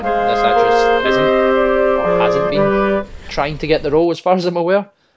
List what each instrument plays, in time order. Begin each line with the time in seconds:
0.00 bassoon G#3, clarinet G#4, oboe C5, flute F5
0.53 bassoon A#3
1.01 bassoon C4, clarinet G4, flute D#5
1.55 flute D5
2.01 bassoon F3, clarinet G#4
2.52 bassoon G3, clarinet G4, oboe B4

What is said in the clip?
this actress isn't or hasn't been trying to get the role, as far as I'm aware.